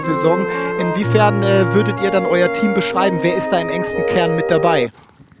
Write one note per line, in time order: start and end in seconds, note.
0.00 0.99 F3
0.00 0.48 C4
0.00 1.00 C5
0.07 0.99 A4
0.52 0.76 C#4
0.77 1.00 D#4
0.99 1.96 A#2
0.99 2.94 C#4
0.99 1.96 F4
0.99 1.97 A#4
1.96 2.92 A#3
1.96 3.42 A#4
1.96 2.93 F5
2.92 3.88 C4
2.92 3.91 D#4
2.92 4.87 D#5
3.42 4.36 G#4
3.91 4.87 A#3
3.91 4.87 C#4
4.36 4.85 G4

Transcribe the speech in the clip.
Saison. Inwiefern äh, würdet ihr dann euer Team beschreiben? Wer ist da im engsten Kern mit dabei?